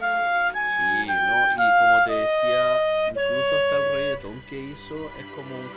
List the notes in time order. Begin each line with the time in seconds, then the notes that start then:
0.00 F5
0.53 G#5
1.06 G5
1.57 F5
2.08 D#5
3.15 C#5